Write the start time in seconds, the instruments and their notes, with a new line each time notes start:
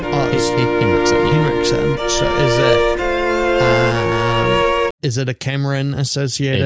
0.00 cello A#2, viola D4, violin F4 A#4
1.97 cello A#3, viola F4, violin A#4 D5
2.97 cello A3, violin C5 F5
3.93 cello A#3, violin A#4 C#5